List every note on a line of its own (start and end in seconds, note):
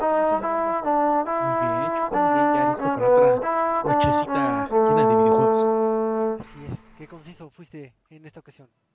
0.00 0.41 D#4
0.41 0.83 E4
0.83 1.25 D4
1.25 2.11 E4
2.13 2.77 D4
2.78 2.98 C#4
2.98 3.41 B3
3.42 3.85 E4
3.86 4.26 D4
4.26 4.69 C#4
4.69 6.40 A3